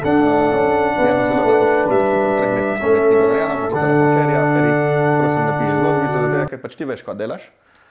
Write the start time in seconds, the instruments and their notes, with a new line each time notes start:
0.00 trombone D4, tuba D4, horn A4, trumpet F#5
0.51 tuba C#4
0.96 tuba B3, horn B4
1.43 tuba A3
1.88 tuba G3, trumpet E5
2.79 tuba A3, trombone C#4, horn A4
3.73 tuba D3, trombone D4, trumpet F#5
5.59 horn G#4
6.05 horn F#4